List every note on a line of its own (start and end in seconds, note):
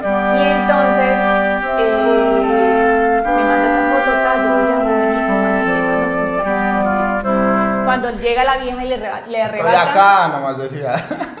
0.00 1.61 G3
0.00 2.41 G4
0.00 1.60 D5
0.07 1.64 B3
1.61 2.01 C4
1.61 3.24 C4
1.61 2.45 E5
2.03 2.43 A#3
2.41 3.24 A3
2.41 3.21 A4
2.47 4.07 F5
3.24 4.04 B3
3.24 4.02 D4
3.24 4.83 G4
4.02 6.42 C4
4.02 4.45 C4
4.02 5.66 E5
4.45 4.82 B3
4.82 5.22 A3
4.82 6.44 A4
5.27 5.64 G3
5.64 6.44 F3
5.64 7.23 D5
6.44 7.24 G3
6.44 7.20 B3
6.44 6.84 G4
6.84 7.22 F4
7.20 8.04 C3
7.20 8.00 G3
7.20 8.02 E4
7.20 8.03 C5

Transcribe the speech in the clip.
Y entonces eh, me manda esa foto, ta, yo lo llamo, vení, ¿cómo así? Y el man no, no sabe ni qué decir. Cuando llega la vieja y le, arreba- le Estoy arrebata, acá, nomás decía.